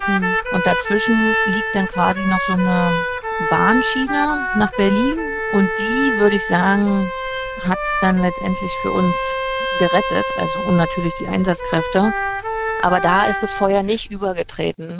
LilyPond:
\new Staff \with { instrumentName = "oboe" } { \time 4/4 \tempo 4 = 140 g'8 a'8 b'4 a'2~ | a'8 b'8 cis''4 b'4. a'8~ | a'4. g'8 fis'4 b'4 | a'1 |
c''2 d''4 c''4~ | c''1~ | c''2. b'4 | g'4 a'4 g'2 | }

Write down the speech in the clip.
Hm. Und dazwischen liegt dann quasi noch so eine Bahnschiene nach Berlin und die, würde ich sagen, hat es dann letztendlich für uns gerettet, also und natürlich die Einsatzkräfte. Aber da ist das Feuer nicht übergetreten.